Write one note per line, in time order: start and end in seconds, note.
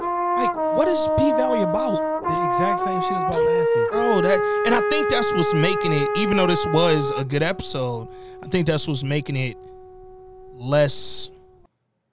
0.00 0.55 F4
0.55 2.22 D#4
2.24 2.79 F4
2.79 3.34 F#4
3.34 3.89 A#4
3.91 7.24 G#4
7.24 11.66 F#4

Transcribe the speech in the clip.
Like, what is P Valley about? The exact same shit as about last season. bro that and i think that's what's making it even though this was a good episode i think that's what's making it less